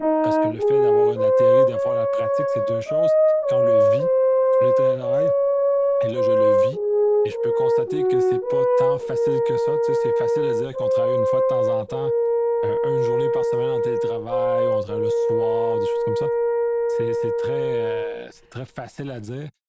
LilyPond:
\new Staff \with { instrumentName = "horn" } { \time 4/4 \tempo 4 = 105 dis'4 gis'4 c''4 cis''4~ | cis''4 dis''4 cis''4 c''4~ | c''8. cis''2 c''4 gis'16~ | gis'8. ais'4 fis'4 b'4 ais'16~ |
ais'2~ ais'8. c''4~ c''16~ | c''8. ais'2.~ ais'16~ | ais'4 c''4 ais'2~ | ais'1 | }